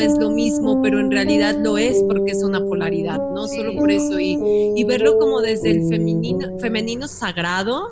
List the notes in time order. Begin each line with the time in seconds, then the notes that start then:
0.00 D4
0.62 C4
1.25 D4
1.88 G3
3.12 C#4
3.76 D4
4.39 G#3
4.98 A3
5.62 E3
6.28 F#3